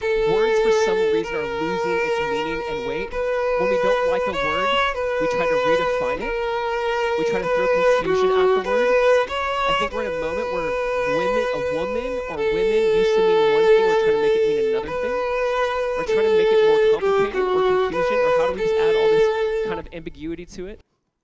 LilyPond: \new Staff \with { instrumentName = "violin" } { \time 4/4 \tempo 4 = 97 a'2 ais'2~ | ais'4 b'2 cis''4 | b'2 ais'2 | b'4 fis'4 b'4 cis''4 |
b'1 | a'1 | b'2 a'4. g'8 | fis'4 b'4 a'2 | }